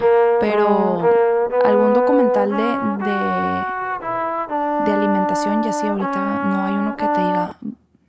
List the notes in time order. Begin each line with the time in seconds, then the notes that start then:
0.00 A#3
0.49 G#3
1.00 A#3
1.50 B3
2.49 C#4
3.00 F#4
4.01 E4
4.48 D4
6.00 C#4
6.97 D4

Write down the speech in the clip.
Pero algún documental de, de, de alimentación, ya sí, ahorita no hay uno que te diga,